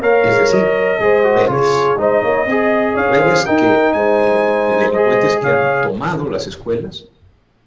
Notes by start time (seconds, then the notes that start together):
0.00 A#3 A#4 C#5 F5
0.26 G#3
0.50 F#3 D#5
1.00 G#3 G#4 C5
1.23 F#4
1.47 C#3 F4 G#4 C#5
1.96 G#3 D#4 C5 D#5
2.21 A#3 C#5
2.46 C4 G#4 D#5
2.94 C#4 C#5 F5
3.19 C5
3.45 D#4 A#4 G5
3.93 G#3 C5 G#5
4.92 G#4 D#5
5.41 C#3 C#5 F5